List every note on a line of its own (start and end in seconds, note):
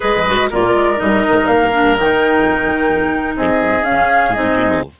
0.00 0.50 G#3
0.00 0.24 G#4
0.00 0.49 B4
0.00 0.51 D#5
0.26 0.51 F#4
0.50 0.74 A#3
0.50 0.96 F4
0.50 3.35 A#4
0.50 0.99 D5
0.74 0.99 G#3
0.96 1.25 G3
0.96 1.70 D#4
0.96 1.47 D#5
1.27 1.47 D#3
1.47 1.96 A#3
1.47 1.96 F5
1.73 1.97 D4
1.99 3.35 D#3
1.99 3.85 D#4
1.99 3.36 G5
3.35 3.82 C4
3.35 4.83 G#4
3.35 3.84 D#5
3.82 4.32 C#4
3.82 4.34 C#4
3.82 4.33 F5
4.33 4.83 C4
4.33 4.83 D#4
4.33 4.83 D#5